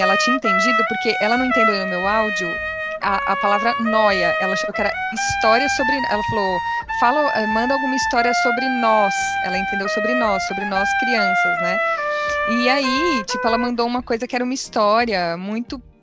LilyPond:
\new Staff \with { instrumentName = "trumpet" } { \time 4/4 \tempo 4 = 140 dis''4 e''4 fis''4. e''8 | dis''2. cis''4~ | cis''4 dis''2 e''8 fis''8 | g''4. a''8 ais''2 |
a''2. f''4 | g''2. dis''4 | f''8 g''16 gis''16 g''4 f''4 e''4 | d''2 c''4 b'4 | }